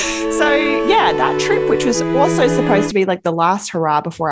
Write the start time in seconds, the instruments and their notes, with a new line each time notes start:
0.00 cello A3, viola E4, violin A4 C#5
0.97 cello D3, viola F#4, violin B4
1.93 cello E3, viola E4, violin G#4
2.43 viola D4